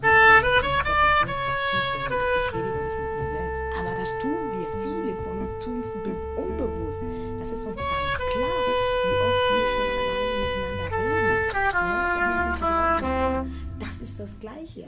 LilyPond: \new Staff \with { instrumentName = "oboe" } { \time 4/4 \tempo 4 = 143 a'4 b'8 cis''8 d''4 cis''4~ | cis''4 b'4 a'2~ | a'1~ | a'1~ |
a'2~ a'8 cis''4 b'8~ | b'1~ | b'2 a'4. g'8 | f'2 e'4 c'4 | }